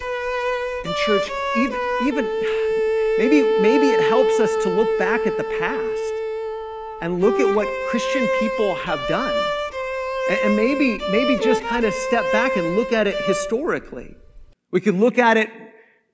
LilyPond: \new Staff \with { instrumentName = "violin" } { \time 4/4 \tempo 4 = 142 b'2 d''4 cis''4 | b'4 a'2.~ | a'1~ | a'1~ |
a'4 g'4 c''2~ | c''4 d''2 c''4~ | c''2 d''4 a'8 ais'8 | c''2. d''4 | }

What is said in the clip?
And church, even, even maybe, maybe it helps us to look back at the past and look at what Christian people have done. And, and maybe, maybe just kind of step back and look at it historically. We could look at it